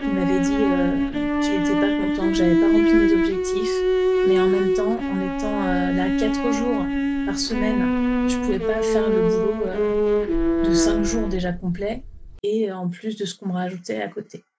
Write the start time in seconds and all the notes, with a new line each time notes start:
0.00 C#4
1.13 D4
2.20 E4
3.31 F#4
4.98 C#4
7.52 B3
8.60 A3
9.74 G#3
10.28 E3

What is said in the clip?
Il m'avait dit euh, qu'il n'était pas content, que j'avais pas rempli mes objectifs, mais en même temps, en étant euh, là quatre jours par semaine, je pouvais pas faire le boulot euh, de cinq jours déjà complet et en plus de ce qu'on me rajoutait à côté.